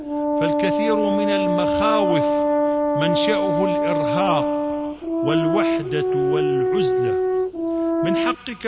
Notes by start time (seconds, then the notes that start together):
0.00 D4
5.02 E4
5.83 F#4
7.53 E4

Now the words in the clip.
فالكثير من المخاوف منشأه الإرهاق والوحدة والعزلة. من حقك